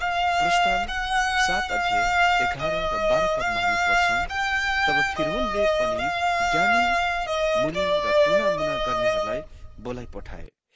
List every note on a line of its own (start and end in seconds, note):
0.00 0.86 F5
0.88 1.68 F#5
1.68 2.54 F5
2.59 3.40 D#5
3.40 4.25 F5
4.29 5.15 G5
5.16 5.98 D#5
5.98 7.26 F5
7.26 7.69 D#5
7.74 8.58 D5
8.58 9.43 D#5